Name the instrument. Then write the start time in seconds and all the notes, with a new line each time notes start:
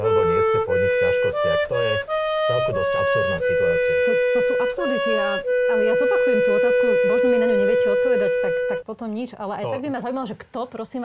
clarinet
0.00 A4
0.66 B4
1.32 D5
1.70 C#5
2.07 D#5
2.71 C#5
3.39 B4
4.76 C#5
5.44 B4